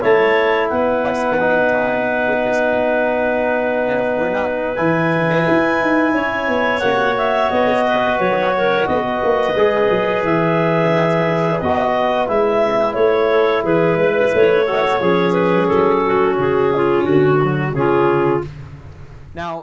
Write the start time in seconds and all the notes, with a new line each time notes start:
0.00 A3 E4 C#5 A5
0.68 B3 B4 F#5
1.39 D#4
4.75 E3 E4 G#5
5.47 E4
5.81 D#4
6.13 C#4 C#5
6.48 B3
6.79 A#3 F#4 F#5
7.17 E5
7.50 B3 D#5
7.87 B4
8.19 F#3 C#5
8.57 A#4
8.86 B3 B4 D#5
9.23 A#3
9.55 G#3 G#4
9.89 F#3
10.23 E3 E5
11.59 B3 F#4 D#5
12.27 G#3 E4 E5
12.94 A3 C#5
13.30 A4
13.63 E3 G#4 B4
13.96 G#3 B4
14.33 A3 C#5
14.65 F#4 A4
15.00 F3 C#4 G#4
15.32 B4
15.67 F#3 A4
16.06 F#4
16.37 C#3 G#4
16.75 F4
17.03 D3 F#4
17.43 F#3
17.72 C#3 C#4 F4 G#4